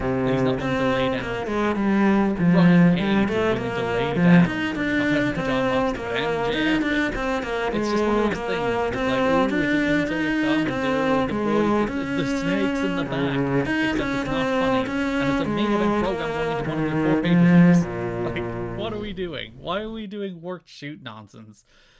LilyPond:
\new Staff \with { instrumentName = "cello" } { \time 4/4 \tempo 4 = 101 c4 c'4 ais8 gis8 g4 | f4 g8 a8 ais4 f8 dis'8 | d'4 c'4 ais4 dis'8 d'8 | c'8 ais8 gis4 ais4 c'4 |
d'4 dis'4 c'4 gis4 | cis'2 cis4 dis'8 cis'8 | c'4 cis'4 gis4 ais4 | dis4 f4 ais,2 | }